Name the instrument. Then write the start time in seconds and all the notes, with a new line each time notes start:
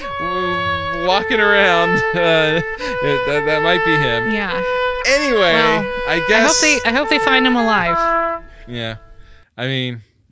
oboe
0.00 C#5
1.10 A4
2.79 B4
3.33 A4
4.48 B4
5.06 C#5
5.59 B4
7.02 A4
7.56 G#4
7.85 E4